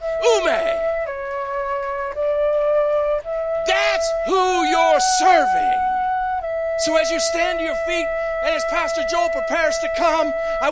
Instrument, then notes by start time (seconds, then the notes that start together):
flute
0.00 E5
1.06 C#5
2.14 D5
3.23 E5
4.30 F#5
6.40 E5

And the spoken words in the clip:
Ume. That's who you're serving. So as you stand to your feet and as Pastor Joel prepares to come, I